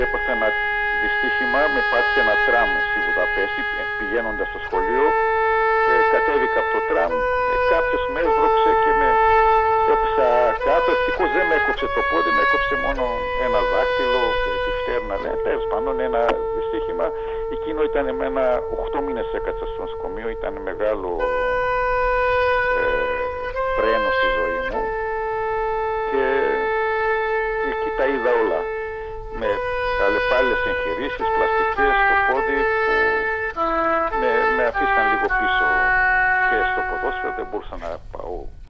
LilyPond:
\new Staff \with { instrumentName = "oboe" } { \time 4/4 \tempo 4 = 51 gis'1 | a'2 b'4 a'4~ | a'4 b'8 gis'8 cis''4 b'4~ | b'4 a'2.~ |
a'2 b'2 | c''4 a'2.~ | a'4 b'4. a'8 g'8 a'8~ | a'8 e'8 a'8 g'8 fis'2 | }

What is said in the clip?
έπαθα ένα δυστύχημα, με πάτησε ένα τραμ στη Βουδαπέστη πηγαίνοντας στο σχολείο, ε, κατέβηκα από το τραμ, ε, κάποιος με έσβρωξε και με έπεσα κάτω. Ευτυχώς δεν με έκοψε το πόδι, με έκοψε μόνο ένα δάχτυλο και τη φτέρνα. Λέει, τέλος πάντων ένα δυστύχημα. Εκείνο ήταν με ένα 8 μήνες έκατσα στο νοσοκομείο, ήταν μεγάλο ε, φρένο στη ζωή μου και εκεί τα είδα όλα. Με αλλεπάλληλες εγχειρήσεις, πλαστικές στο πόδι που με, με αφήσαν λίγο πίσω και στο ποδόσφαιρο, δεν μπορούσα να πάω